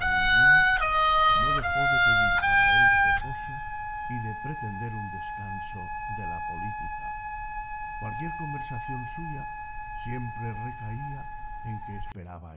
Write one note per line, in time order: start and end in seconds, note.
0.00 0.80 F#5
0.80 1.61 D#5
1.62 2.41 F5
2.41 3.21 G5
3.21 12.12 G#5